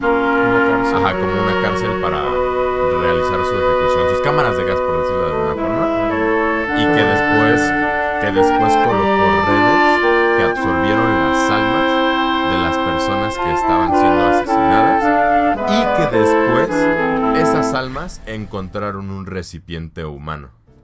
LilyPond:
<<
  \new Staff \with { instrumentName = "flute" } { \time 4/4 \tempo 4 = 108 ais'2 cis''2 | dis''1~ | dis''2 e''4 cis''4 | fis''2. g''4 |
ais''4 a''4 g''2~ | g''1 | a''4 g''8 f''8 g''4 f''4 | e''8 d''8 c''4 b'8 a'4. | }
  \new Staff \with { instrumentName = "oboe" } { \time 4/4 f'2 ais'2 | b'1~ | b'2. a'4~ | a'2. ais'8 c''8 |
d''2. c''4~ | c''1~ | c''4 b'4 a'2 | b'4 a'4 gis'4 e'4 | }
  \new Staff \with { instrumentName = "clarinet" } { \time 4/4 cis'2 fis'2~ | fis'1~ | fis'2 e'2 | d'1 |
g'4 f'2 e'4~ | e'1 | f'8 e'8 f'4 e'4 d'4 | b4 e'4 d'8 c'4. | }
  \new Staff \with { instrumentName = "bassoon" } { \time 4/4 ais2 fis2 | b1~ | b4. a8 gis4 a4 | d2 d'4 ais8 a8 |
g4 d'4 ais4 c'4~ | c'1 | f'8 e'8 d'4 cis'4 d'4 | gis4 a4 e4 a,4 | }
>>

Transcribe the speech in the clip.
Como una cárcel. Ajá, como una cárcel para realizar su ejecución, sus cámaras de gas, por decirlo de alguna forma. Y que después, que después colocó redes que absorbieron las almas de las personas que estaban siendo asesinadas y que después esas almas encontraron un recipiente humano.